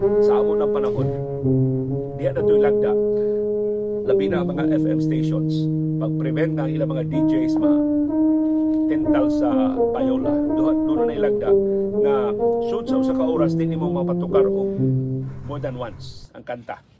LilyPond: \new Staff \with { instrumentName = "tuba" } { \time 4/4 \tempo 4 = 126 gis2 cis4 c4 | cis4 gis2.~ | gis8 g8 f8 dis2~ dis8~ | dis2. dis'4 |
d'4 dis'2 d'4 | c'8 ais8 c'8 d'8 dis'4 ais8 gis8 | g4 gis4 ais4 c'4 | e4 f4 g4 c4 | }